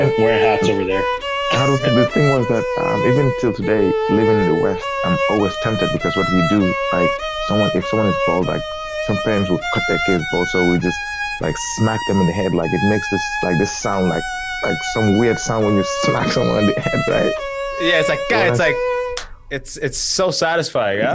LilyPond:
\new Staff \with { instrumentName = "violin" } { \time 4/4 \tempo 4 = 100 a'4. b'8 cis''4 d''8 e''8 | b'2 a'2 | cis''4 dis''4 e''4 cis''4 | dis''4 cis''4 dis''2 |
f''4 fis''4 gis''4 ais''4~ | ais''4 gis''2 fis''4~ | fis''2 cis''4 dis''4 | e''8 dis''8 cis''2 b'4 | }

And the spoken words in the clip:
I'm wearing hats over there. I don't the thing was that um, even till today, living in the West, I'm always tempted because what we do, like someone, if someone is bald, like some parents will cut their kids bald, so we just like smack them in the head, like it makes this like this sound like like some weird sound when you smack someone in the head, right? Yeah, it's like So God, it's I- like it's it's so satisfying, yeah.